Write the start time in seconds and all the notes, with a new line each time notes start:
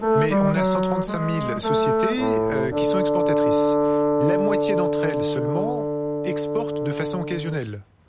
0.00 A3
0.29 G3
0.54 F#3
1.06 G#3
1.62 A3
2.16 A2
2.70 D3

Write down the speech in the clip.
Mais on a 135 000 sociétés euh, qui sont exportatrices. La moitié d'entre elles seulement exportent de façon occasionnelle.